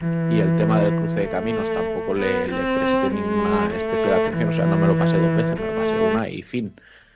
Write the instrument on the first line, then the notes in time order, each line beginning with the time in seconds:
cello
0.01 E3
1.23 A3
2.16 B3
2.51 C4
3.11 G#3
3.70 A3
4.32 E3
5.57 A3